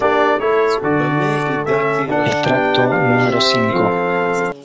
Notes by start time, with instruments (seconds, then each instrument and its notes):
0.00 tuba A#3, trombone D4, horn G4, trumpet D5
0.39 tuba A3, trombone E4, horn A4, trumpet C#5
0.83 tuba D3, trombone F#4, trumpet D5
1.65 tuba A3, trombone C#4, trumpet E5
2.07 tuba D4, trombone D4, trumpet F#5
2.44 tuba B3, horn G4, trumpet G5
2.90 trumpet F5
3.27 tuba C4, trombone C4, trumpet E5
3.71 tuba F3, horn A4, trumpet F5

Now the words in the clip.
Extracto número 5.